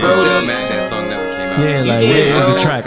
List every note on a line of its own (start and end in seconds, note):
0.00 0.44 A#3
0.00 0.45 C#4
0.00 0.43 F4
0.00 0.45 C#5
0.43 0.66 G#3
0.43 0.90 C4
0.43 2.46 G#4
0.43 0.90 D#5
0.69 0.90 F#3
0.90 1.13 F3
0.90 2.02 C#4
0.90 2.70 F5
1.15 1.34 D#3
1.34 2.25 C#3
2.02 2.23 D#4
2.23 2.72 C#4
2.23 2.46 F4
2.48 2.70 F#4
2.48 2.71 A#4